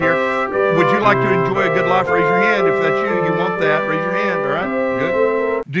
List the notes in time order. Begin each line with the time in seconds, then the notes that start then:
0.00 C4 G4 C5 E5
0.51 G3 B4 D5
0.76 F4
1.01 C3 E4 G4 C5
1.52 A#3 G4 C5 E5
2.06 A3 F4 F5
2.57 G3 G4 E5
3.06 F3 A4 D5
3.55 G3 G4 B4
4.59 C4 C5 E5
5.12 A3 C4
5.38 A#4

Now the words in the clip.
here. Would you like to enjoy a good life? Raise your hand. If that's you, you want that. Raise your hand. All right? Good. Do